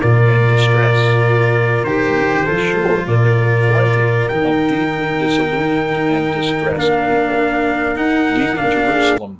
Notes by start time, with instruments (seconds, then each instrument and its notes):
0.00 tuba A#2, cello F4, horn A#4, trumpet D5
1.83 tuba D#3, cello G4, trumpet C5
2.43 tuba F3, cello F4, horn A4
3.06 tuba A#2, horn A#4, trumpet D5
4.28 tuba D#3, cello D#4, trumpet G5
6.75 tuba A#3, cello D4, trumpet F5
7.95 cello D#4, tuba D#4, trumpet F#5
8.55 tuba A#3, cello D4, trumpet F5
8.91 horn G#4